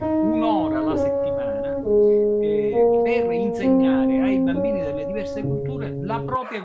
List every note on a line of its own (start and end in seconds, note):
0.00 0.91 D#4
0.93 1.83 C#4
1.83 2.72 G#3
2.72 3.62 A#3
3.62 4.52 C4
4.54 5.43 C#4
5.43 6.33 C#3